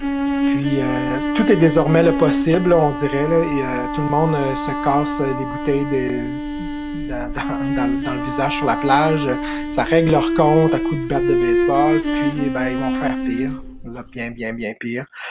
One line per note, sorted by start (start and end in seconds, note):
0.00 0.62 C#4
0.63 1.85 D4
1.85 2.47 C#4
2.48 7.40 D4
7.40 8.02 C#4
8.02 9.86 D4
9.86 11.10 E4
11.13 11.74 F4
11.74 12.03 E4
12.03 12.34 D4
12.35 13.59 C4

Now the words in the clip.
Puis euh, tout est désormais le possible, on dirait, là, et euh, tout le monde euh, se casse les bouteilles dans, dans, dans, le visage sur la plage. Ça règle leur compte à coups de batte de baseball, puis ben ils vont faire pire, là, bien, bien, bien pire.